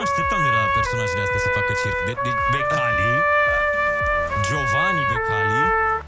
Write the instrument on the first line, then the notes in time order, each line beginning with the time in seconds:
trumpet
0.00 C#5
0.85 B4
2.16 C#5
2.59 D5
4.29 C#5
5.14 A4